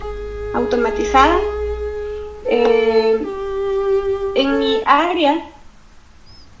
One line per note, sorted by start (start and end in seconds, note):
0.00 2.42 G#4
2.45 3.23 A4
3.23 4.45 G4
4.48 4.84 A4